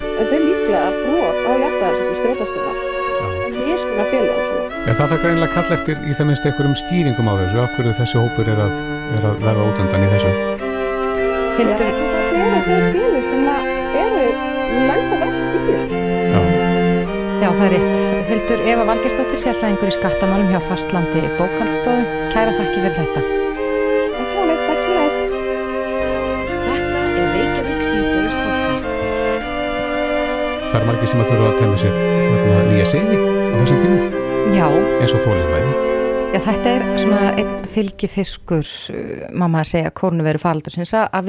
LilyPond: <<
  \new Staff \with { instrumentName = "violin" } { \time 4/4 \tempo 4 = 51 d''2 cis''4 d''4 | e''4 fis''2. | d''4 e''4 f''4 g''4~ | g''4. f''4 dis''4.~ |
dis''8 d''4 g''2~ g''8~ | g''8 f''4 dis''4 f''4 g''8~ | g''8 f''4. dis''4 d''4~ | d''4 c''2 d''4 | }
  \new Staff \with { instrumentName = "violin" } { \time 4/4 a'4 b'4 cis''4 b'4 | a'1 | ais'4 g'4 c''8 ais'16 a'16 ais'8 c''16 ais'16 | c''4 ais'8 a'4 ais'4 c''8~ |
c''8 ais'2.~ ais'8 | c''8 d''4 c''4. ais'4 | dis''8 c''8 d''4. c''4. | b'4 g'4 fis'4 g'4 | }
  \new Staff \with { instrumentName = "viola" } { \time 4/4 fis'1 | e'4 d'2.~ | d'4 c'4. f'4. | d'8 e'4 c'4 g'4 f'8~ |
f'4. dis'4. f'8 g'8 | gis'8 g'2 f'4 dis'8~ | dis'4 d'4 dis'8 g'8 gis'4 | g'8 f'8 e'4 a4 b4 | }
  \new Staff \with { instrumentName = "cello" } { \time 4/4 d'4 b4 ais4 b4 | cis'4 d'2 d4 | g4 c'8 ais8 a8 g16 f16 c'4~ | c'8 c4 f4 g4 a8~ |
a8 ais4 dis2 dis'8~ | dis'8 b4 c'4 d'4 dis'8 | c'8 a8 b4 c'4 f4 | g4 c4 c'4 g4 | }
>>